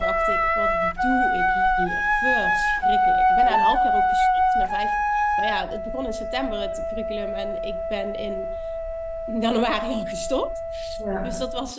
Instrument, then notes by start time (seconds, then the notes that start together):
flute
0.00 E5
0.96 F#5
1.85 G#5
2.80 F#5
3.52 A5
3.73 F#5
4.68 G#5
5.60 E5